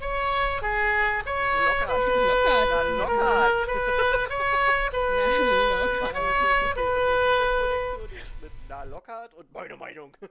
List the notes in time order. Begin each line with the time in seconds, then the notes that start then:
0.00 C#5
0.61 G#4
1.25 C#5
1.88 B4
3.07 A#4
3.67 B4
4.29 C#5
4.92 B4
6.13 C#5
6.75 B4